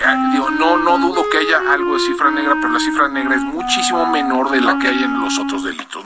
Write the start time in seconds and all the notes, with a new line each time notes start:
0.04 C4
0.43 D#4
0.87 C#4
1.11 G#4
1.55 F#4
1.75 F4
2.19 D#4
3.09 C#4
3.54 B3
4.40 C#4